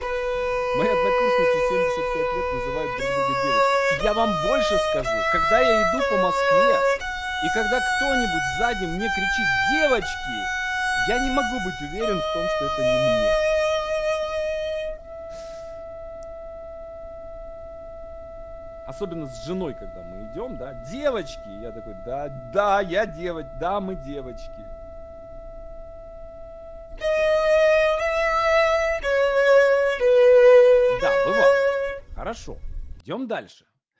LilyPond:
\new Staff \with { instrumentName = "violin" } { \time 4/4 \tempo 4 = 60 b'2. cis''4 | dis''4 e''4 cis''4 fis''4~ | fis''4 g''4 fis''2 | dis''2. e''4~ |
e''1~ | e''1~ | e''2. dis''4 | e''4 cis''4 b'4 cis''4 | }